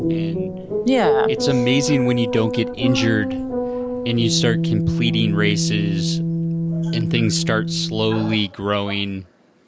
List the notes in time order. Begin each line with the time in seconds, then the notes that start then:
0.00 E3
0.33 F#3
0.69 G#3
1.01 A3
1.37 B3
2.80 C4
3.49 B3
4.16 E3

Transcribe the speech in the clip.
And yeah. It's amazing when you don't get injured and you start completing races and things start slowly growing